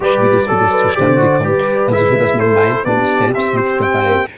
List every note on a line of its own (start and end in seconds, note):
0.00 0.47 G3
0.00 0.44 G4
0.00 0.46 B4
0.00 1.92 D5
0.46 0.95 F#3
0.46 0.70 A4
0.46 0.93 A4
0.70 0.94 B4
0.93 1.43 D3
0.93 1.17 G4
0.93 1.44 C5
1.17 1.40 F#4
1.43 1.90 G3
1.43 1.90 G4
1.43 2.37 B4
1.90 2.38 G#3
1.90 2.85 E4
1.90 2.39 E5
2.37 2.83 A3
2.37 2.85 A4
2.37 2.85 C5
2.83 3.31 B3
2.83 3.33 D4
2.83 4.27 G4
2.83 3.32 D5
3.34 4.27 C4
3.34 4.04 C4
3.34 3.56 E5
3.56 3.80 C5
3.82 4.27 G5
4.04 4.27 A#3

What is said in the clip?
wie das, wie das zustande kommt, also so, dass man meint, man ist selbst mit dabei.